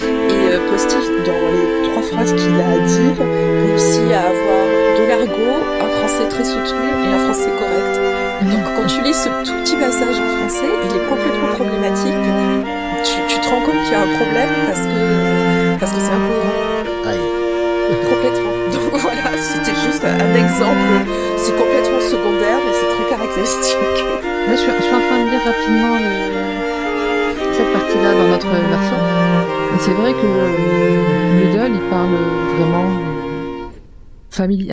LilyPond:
<<
  \new Staff \with { instrumentName = "violin" } { \time 4/4 \tempo 4 = 57 a'2. b'4 | c''4 d''4 e''4 f''4 | e''4 f''4 d''4 dis''4 | f''4 g''4 f''4 dis''4 |
d''2 g''4 f''4 | dis''4 d''4 dis''4 f''4 | g''4 f''4 dis''4 d''4 | c''2 ais'2 | }
  \new Staff \with { instrumentName = "violin" } { \time 4/4 e'2 a'4 gis'4 | a'4 g'2.~ | g'4 f'2 g'4 | ais'2 a'4 ais'4~ |
ais'2. a'8 b'8 | c''4 ais'4 c''4 ais'4~ | ais'4. gis'8 g'8 a'8 ais'4~ | ais'4 a'4 f'2 | }
  \new Staff \with { instrumentName = "viola" } { \time 4/4 c'8 d'8 e'4 d'8 c'8 e'4~ | e'4 d'4 c'4 g4 | c'2 ais4. c'8 | d'4 dis'8 d'8 c'4 g'4 |
f'2 dis'8 d'8 c'4 | f'2 g'4 f'4 | dis'4 d'4 dis'8 f'8 g'4~ | g'4 f'8 dis'8 cis'2 | }
  \new Staff \with { instrumentName = "cello" } { \time 4/4 a8 b8 c'4 f4 e4 | a4 b4 c'4 b4 | c'4 a4 ais8 gis8 g4 | ais4 dis4 f4 g8 a8 |
ais4 ais,4 dis4 f8 g8 | a4 ais4 c'4 d'4 | dis'4 ais4 c'4 g8 f8 | dis8 c8 f4 ais,2 | }
>>